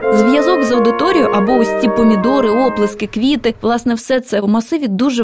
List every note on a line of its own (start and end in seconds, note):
0.00 0.71 A3
0.00 0.71 C4
0.00 0.72 C5
0.00 0.36 F5
0.36 0.73 D#5
0.71 1.08 A#3
0.71 1.45 F4
0.71 2.21 A#4
0.71 1.46 C#5
1.12 1.47 G#3
1.45 2.21 G3
1.45 2.94 D#4
1.45 1.83 D#5
1.85 2.22 C#5
2.21 2.96 G#3
2.21 2.95 G#4
2.21 2.96 C5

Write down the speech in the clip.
Зв'язок з аудиторією або ось ці помідори, оплески, квіти, власне, все це в масиві дуже